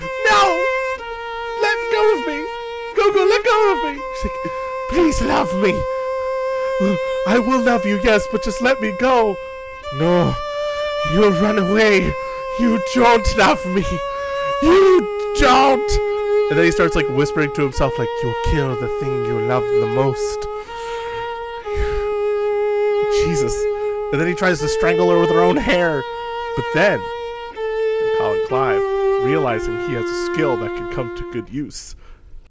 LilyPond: \new Staff \with { instrumentName = "violin" } { \time 4/4 \tempo 4 = 61 c''4 ais'2 gis'8 ais'8 | c''1~ | c''2 d''2 | c''2 cis''4 gis'4~ |
gis'2 ais'4 gis'4~ | gis'4 ais'4 gis'2~ | gis'4 a'4 ais'2 | a'4 g'4 f'2 | }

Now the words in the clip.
No! Let go of me! Go, go, let go of me! She's like, Please love me! I will love you, yes, but just let me go! No, you'll run away! You don't love me! You don't! And then he starts like whispering to himself, like, You'll kill the thing you love the most. Jesus. And then he tries to strangle her with her own hair. But then then Colin Clive, realizing he has a skill that can come to good use,